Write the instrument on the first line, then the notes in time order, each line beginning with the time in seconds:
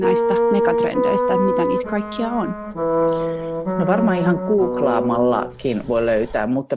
bassoon
0.00 A#3
0.92 B3
1.83 G#3
2.74 E3
3.64 F#3
4.57 B2